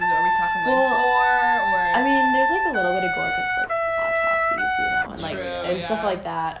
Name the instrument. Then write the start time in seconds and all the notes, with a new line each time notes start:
trumpet
0.00 A5
2.74 F#5
3.68 E5
4.57 F#5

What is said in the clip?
Is are we talking like Well, gore or I mean, there's like a little bit of gore because like autopsies, you know, and like True, and stuff like that.